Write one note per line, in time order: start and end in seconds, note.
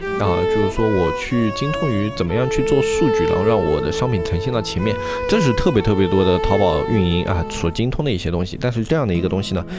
0.00 0.23 G4
0.23 0.74 A4
0.75 1.25 B4
1.29 2.27 C#5
2.27 4.78 A4
4.78 5.76 B4
5.76 7.78 A4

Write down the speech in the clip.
啊，就是说我去精通于怎么样去做数据，然后让我的商品呈现到前面，这是特别特别多的淘宝运营啊所精通的一些东西。但是这样的一个东西呢，